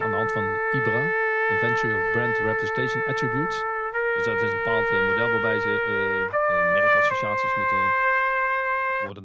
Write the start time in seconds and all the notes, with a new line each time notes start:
0.00 A4
3.93 A#4
6.32 D5
7.10 C5